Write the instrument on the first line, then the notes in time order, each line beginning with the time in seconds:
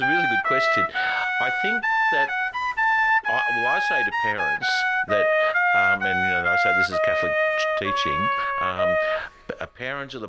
trumpet
0.00 G5
0.44 E5
0.93 F#5
1.82 A5
2.28 F#5
2.53 B5
2.76 A5
3.23 G#5
4.11 A#5
4.37 G#5
4.60 F#5
5.08 D#5
5.53 F5
6.00 F#5
6.44 F5
6.91 D#5
7.84 C#5
8.76 D#5